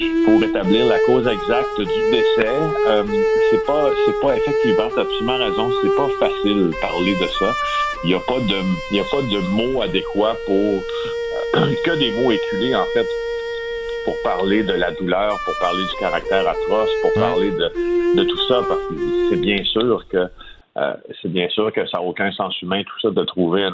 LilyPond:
\new Staff \with { instrumentName = "viola" } { \time 4/4 \tempo 4 = 98 e'4 a'4 gis'4 a'4 | gis'4 a'4 gis'4 a'4 | g'2. c''4 | d''4 c''2. |
ais'1~ | ais'1~ | ais'4 d''4 c''8 ais'8 a'4~ | a'4 f'4 g'4 f'4 | }